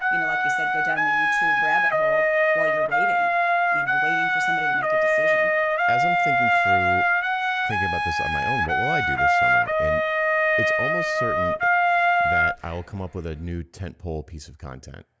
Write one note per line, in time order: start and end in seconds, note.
0.00 0.95 F#5
0.95 1.91 G#5
1.91 2.88 D#5
2.90 3.86 F5
3.86 4.82 F#5
4.82 5.77 D#5
5.77 7.22 F5
7.22 7.70 F#5
7.70 8.67 G#5
8.68 9.16 F#5
9.17 9.65 F5
9.66 11.59 D#5
11.60 12.56 F5